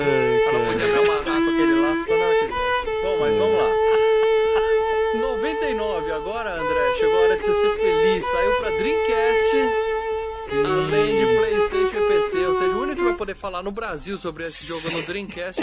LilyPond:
\new Staff \with { instrumentName = "violin" } { \time 4/4 \tempo 4 = 146 a'2 gis'4 e'4~ | e'4 a'4 b'4 a'4~ | a'1~ | a'1 |
b'4 a'4 gis'4 a'4 | b'4 a'2.~ | a'4. gis'8 fis'8 gis'8 a'4 | gis'8 fis'8 gis'4 fis'4. f'8 | }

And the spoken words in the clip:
Ai, ela podia me amarrar com aquele laço quando ela quisesse. Bom, mas vamos lá. 99, agora, André, chegou a hora de você ser feliz. Saiu pra Dreamcast, Sim. além de PlayStation e PC. Ou seja, o único que vai poder falar no Brasil sobre esse jogo no Dreamcast